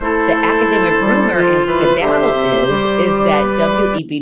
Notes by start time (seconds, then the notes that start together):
0.00 A3 E4 A4 C5
1.00 G3
1.30 F3 F4
1.66 E3 B4
1.98 D3 G4 C5 E5
2.32 C3
2.68 G3 D5
3.30 B4